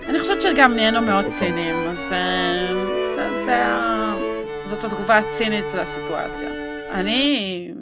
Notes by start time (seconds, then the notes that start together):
0.00 C#4 E4 A4 E5
0.65 D4 F#5
1.28 B3 B4 G5
1.88 A#3 C#4 C#5 F#5
2.24 E5
2.54 B3 F#4 B4 D5
2.89 A3
3.14 G#3 E4 E5
3.50 D5
3.80 A3 A4 C#5
4.43 D3 D4 F#5
6.35 D4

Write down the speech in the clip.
אני חושבת שגם נהיינו מאוד ציניים, אז אה, זה, זה, זאת התגובה הצינית לסיטואציה. אני...